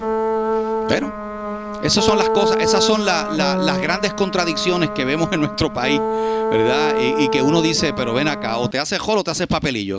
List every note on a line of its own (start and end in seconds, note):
0.00 0.96 A3
1.01 1.95 G#3
1.95 2.92 A3
2.92 3.36 G#3
3.36 3.84 F#3
3.85 5.79 G#3
5.81 7.74 A3
7.76 8.71 G#3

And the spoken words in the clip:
Pero esas son las cosas, esas son la- la- las grandes contradicciones que vemos en nuestro país, ¿verdad? Y, que uno dice, pero ven acá, o te haces jolo o te haces papelillo.